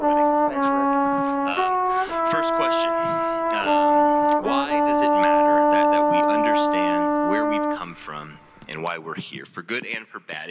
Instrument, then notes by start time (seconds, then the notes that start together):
trombone
0.00 D4
0.51 C#4
1.56 F#4
2.09 E4
3.64 D4
4.44 C#4
4.67 D4